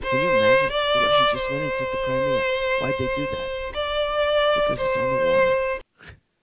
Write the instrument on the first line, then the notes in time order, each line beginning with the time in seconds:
violin
0.03 C5
0.69 D5
1.34 C5
3.74 D5
4.77 C5